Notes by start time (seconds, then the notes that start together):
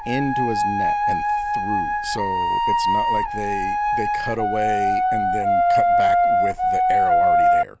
0.00 G#5
2.17 A#5
3.25 G#5
4.36 F#5
5.43 F5
6.56 F#5
7.09 F5